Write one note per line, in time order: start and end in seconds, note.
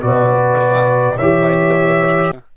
0.00 1.17 B2
0.00 1.15 F#4
0.00 1.16 B4
0.00 1.17 D5
1.16 2.32 E3
1.16 2.32 G4
1.16 2.31 C#5
1.16 2.32 E5